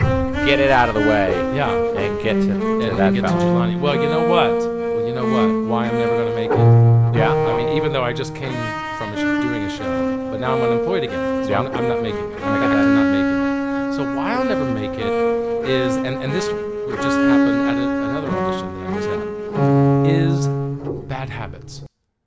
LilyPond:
\new Staff \with { instrumentName = "double bass" } { \time 4/4 \tempo 4 = 92 c'8 d'8 dis'8 d'8 c'8 ais8 gis8 g8 | a8 g8 f4 ais2 | a4 ais4 ais,4 dis4~ | dis4 dis'4 d'4 c'4 |
ais4 c'4 ais8 gis8 cis'4~ | cis'2 c'4 ais4 | c'4 gis4 cis'2 | fis4 gis4 cis2 | }